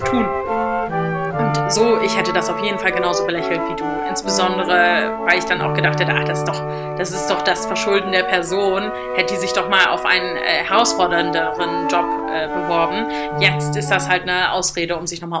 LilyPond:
<<
  \new Staff \with { instrumentName = "flute" } { \time 4/4 \tempo 4 = 135 e''4 f''4 g''4 f''4 | e''2~ e''8 d''4 e''8~ | e''8 fis''4 e''8 fis''16 g''16 e''4.~ | e''8 d''2.~ d''8 |
fis''4 e''4 fis''4 dis''4~ | dis''1 | e''4 fis''4 a''4. g''8 | fis''1 | }
  \new Staff \with { instrumentName = "saxophone" } { \time 4/4 c''2 d''8 cis''8 d''4 | cis''2~ cis''8 b'4 a'8~ | a'4. b'4 a'4.~ | a'1 |
d''4 cis''2 b'4~ | b'1 | a'1~ | a'1 | }
  \new Staff \with { instrumentName = "saxophone" } { \time 4/4 g'4 a'4 g'4 a'4~ | a'2~ a'8 fis'8 g'8 fis'8 | e'8 d'8 cis'8 d'2 cis'8~ | cis'8 fis'2.~ fis'8 |
a'2 fis'2~ | fis'1 | e'4 d'4 e'8 d'8 e'4 | d'2. cis'4 | }
  \new Staff \with { instrumentName = "double bass" } { \time 4/4 c'4 a4 e4 d4 | a2~ a8 b4 cis'8~ | cis'8 d'4 g4 a4.~ | a8 d2.~ d8 |
d'4 a4 ais4 b4~ | b1 | cis'4 d'4 cis'2 | d'2 d2 | }
>>